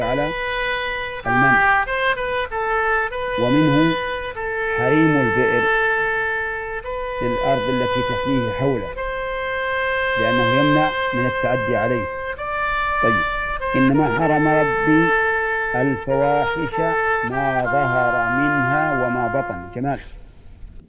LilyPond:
\new Staff \with { instrumentName = "oboe" } { \time 4/4 \tempo 4 = 97 b'2 g'4 c''8 b'8 | a'4 b'2 a'4~ | a'2. b'4~ | b'2~ b'8 c''4.~ |
c''1 | d''2 c''8 ais'8 a'4~ | a'2 ais'4 a'4 | g'8 f'2.~ f'8 | }